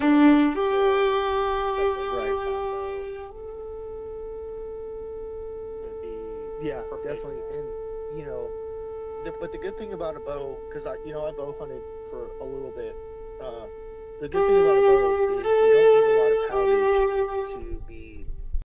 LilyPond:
\new Staff \with { instrumentName = "violin" } { \time 4/4 \tempo 4 = 109 d'4 g'2.~ | g'2 a'2~ | a'1~ | a'1~ |
a'1~ | a'1~ | a'2 g'2 | a'2 g'2 | }